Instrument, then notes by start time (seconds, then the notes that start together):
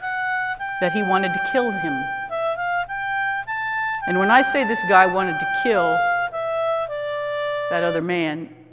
clarinet
0.00 F#5
0.58 G5
2.29 E5
2.56 F5
2.88 G5
3.45 A5
4.01 G5
4.58 A5
5.17 G5
5.72 F5
6.31 E5
6.88 D5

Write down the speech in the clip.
that he wanted to kill him. And when I say this guy wanted to kill, that other man,